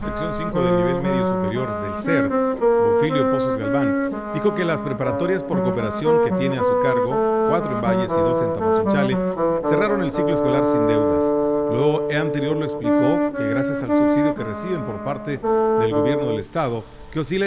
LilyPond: \new Staff \with { instrumentName = "bassoon" } { \time 4/4 \tempo 4 = 117 gis4 f4 fis4 gis4 | cis'8 c'8 ais4 c'4 cis'4 | gis4.~ gis16 cis4 fis8 gis8 ais16~ | ais16 fis8 b4 a4 gis8 fis8 e16~ |
e8. a8 g8 fis8 e8 d8 cis8 d16~ | d1~ | d4 d'4 cis'4 d'4 | gis2 a4 d4 | }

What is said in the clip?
sección 5 del nivel medio superior del CER, Bonfilio Pozos Galván, dijo que las preparatorias por cooperación que tiene a su cargo, cuatro en Valles y dos en Tamazunchale, cerraron el ciclo escolar sin deudas. Luego, anterior lo explicó que gracias al subsidio que reciben por parte del gobierno del estado, que oscila